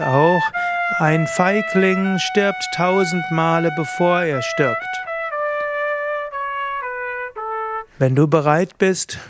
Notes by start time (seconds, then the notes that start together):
0.00 A5
0.53 F5
1.05 E5
2.03 F#5
4.31 E5
4.80 F#5
5.06 E5
5.31 D5
6.31 C#5
6.81 B4
7.36 A4